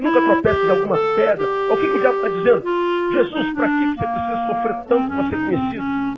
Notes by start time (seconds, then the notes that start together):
0.02 E4
0.43 G4
0.90 A4
1.36 G4
2.62 F4
3.31 D#4
3.53 D4
3.95 A#3
4.87 C4
5.07 C#4
5.29 D#4
5.51 C4
5.74 C#4